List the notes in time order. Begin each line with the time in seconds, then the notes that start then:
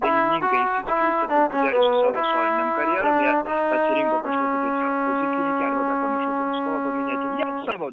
0.02 E4
0.41 F#4
0.87 E4
1.28 D4
1.50 C#4
1.71 B3
2.14 E4
3.02 D4
3.45 D#4
4.24 C#4